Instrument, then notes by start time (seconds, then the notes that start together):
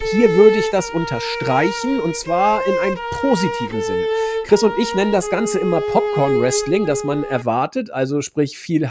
violin
0.00 A4
0.74 A#4
2.25 C5
2.95 A#4
3.71 A4
4.48 A#4
5.20 G#4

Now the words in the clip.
Hier würde ich das unterstreichen und zwar in einem positiven Sinne. Chris und ich nennen das Ganze immer Popcorn Wrestling, das man erwartet, also sprich viel